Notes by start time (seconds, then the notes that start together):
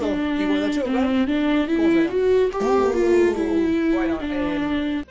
0.00 D4
0.86 C4
1.27 D4
1.67 E4
2.08 F#4
2.52 G4
2.93 F4
3.35 E4
4.20 D4